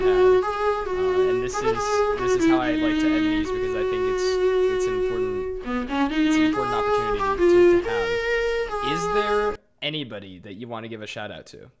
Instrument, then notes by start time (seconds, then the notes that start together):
viola
0.00 F#4
0.42 G#4
0.85 F#4
1.53 G#4
1.64 A4
1.74 G#4
2.18 F#4
2.39 E4
2.61 D#4
3.44 F#4
5.64 B3
5.88 C#4
6.09 D#4
6.52 G#4
7.19 G4
7.38 F4
7.84 A#4
8.68 G#4